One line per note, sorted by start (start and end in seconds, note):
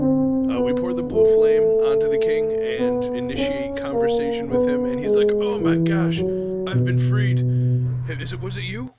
0.00 0.55 C4
0.55 1.11 B3
1.13 2.78 A3
2.78 3.34 B3
3.36 3.93 C#4
3.93 4.49 A#3
4.50 5.03 B3
5.03 5.59 G#3
5.60 6.16 E3
6.16 6.72 F#3
6.72 7.85 B2